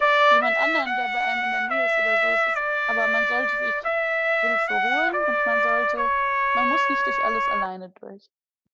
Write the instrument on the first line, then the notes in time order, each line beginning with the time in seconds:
trumpet
0.00 D5
0.41 E5
0.85 F#5
1.70 E5
2.55 D5
3.84 E5
4.68 F#5
5.13 D5
5.97 C#5